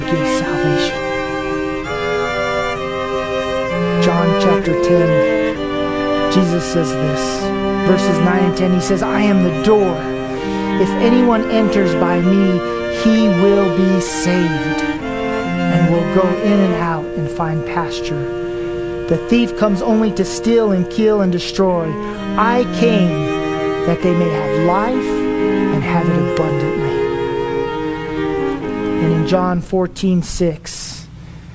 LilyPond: <<
  \new Staff \with { instrumentName = "violin" } { \time 4/4 \tempo 4 = 65 g''2 f''4 dis''4 | d''4 c''4 d''4 dis''4 | d''4 dis''2~ dis''16 ais'8.~ | ais'16 c''4 d''2 g''8.~ |
g''16 f''4 dis''4 d''4.~ d''16~ | d''1 | dis''2 c''4 gis'4 | c''4 ais'2 gis'4 | }
  \new Staff \with { instrumentName = "violin" } { \time 4/4 c''2 d''4 c''4~ | c''8 b'8 c''4 g'2~ | g'1~ | g'16 f'2 ais'4.~ ais'16~ |
ais'16 c''2 ais'4.~ ais'16~ | ais'1~ | ais'4 g'4 gis'4 dis'4 | gis'2~ gis'8 g'8 dis'4 | }
  \new Staff \with { instrumentName = "viola" } { \time 4/4 dis'8 f'8 g'4 gis'8 g'4. | gis'8 g'8 f'8 dis'8 d'4 c'4~ | c'8 b8 c'2~ c'16 dis'8 d'16~ | d'16 c'4 ais4 f'4 dis'8 d'16~ |
d'16 c'4 f'2~ f'8.~ | f'1 | dis'2. c'4 | f'2 dis'8. cis'16 c'4 | }
  \new Staff \with { instrumentName = "cello" } { \time 4/4 c'8 d'8 dis'4 b4 c'4 | f8 g8 a4 b4 c'4 | g4~ g16 c2 g8.~ | g16 a4 ais2 dis'8.~ |
dis'16 a8 f8 g8 a8 ais4.~ ais16~ | ais2.~ ais8 gis8 | g8 f8 dis4 gis4. g8 | f8 dis8 cis4 dis4 gis,4 | }
>>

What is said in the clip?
gives salvation. John chapter 10, Jesus says this, verses 9 and 10. He says, I am the door. If anyone enters by me, he will be saved and will go in and out and find pasture. The thief comes only to steal and kill and destroy. I came that they may have life and have it abundantly. And in John 14, 6,